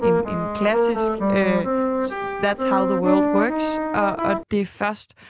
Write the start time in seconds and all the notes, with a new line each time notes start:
0.00 A#3
0.24 G#3
0.71 A#3
0.93 A3
1.19 G3
1.63 C4
2.09 G4
2.57 C4
3.02 D4
3.48 D#4
4.16 E4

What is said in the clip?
en, en klassisk øh, that's how the world works, og, og det er først,